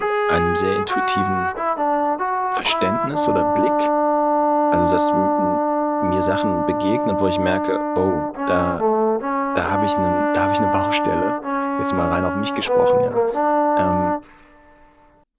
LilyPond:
\new Staff \with { instrumentName = "trombone" } { \time 4/4 \tempo 4 = 135 gis'2 fis'4. e'8 | d'4 fis'4 e'4 d'4~ | d'1~ | d'1~ |
d'2~ d'8. cis'4 a16~ | a8. cis'4 d'2~ d'16~ | d'4.~ d'16 cis'2~ cis'16~ | cis'8 b4 ais8 d'2 | }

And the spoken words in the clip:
einem sehr intuitiven Verständnis oder Blick. Also, dass mir Sachen begegnen, wo ich merke, oh, da, da habe ich, hab ich eine Baustelle. Jetzt mal rein auf mich gesprochen, ja. Ähm,